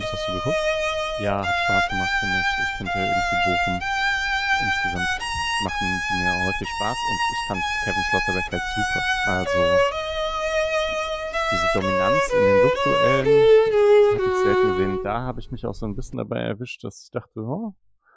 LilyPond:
\new Staff \with { instrumentName = "violin" } { \time 4/4 \tempo 4 = 127 dis''2. f''4 | g''2 f''2 | g''2~ g''8 fis''8 ais''4 | gis''2 ais''2 |
gis''2 fis''2 | cis''4 dis''2. | e''4 cis''4 b'4 cis''4 | a'4 gis'4 fis'2 | }